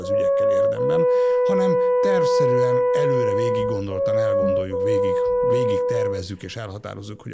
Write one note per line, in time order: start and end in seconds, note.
0.00 0.75 C#5
0.75 3.86 B4
3.88 4.66 C#5
4.70 6.26 B4